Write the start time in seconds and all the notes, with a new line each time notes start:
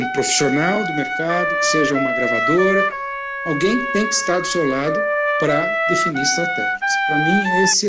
0.00 F#5
1.28 D5
1.93 E5
2.57 D5
2.90 C#5
4.85 D5
5.46 E5
6.14 F#5
6.80 G5
7.44 A5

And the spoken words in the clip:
um profissional do mercado, que seja uma gravadora, alguém tem que estar do seu lado para definir estratégias. Para mim, esse